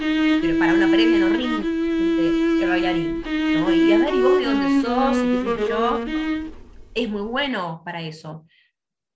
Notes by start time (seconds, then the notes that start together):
0.00 D#4
0.40 E4
1.43 D#4
1.61 E4
3.25 D#4
3.65 E4
4.07 F#4
4.42 C#4
4.84 B3
5.45 A#3
5.57 G#3
5.66 A#3
6.06 D#4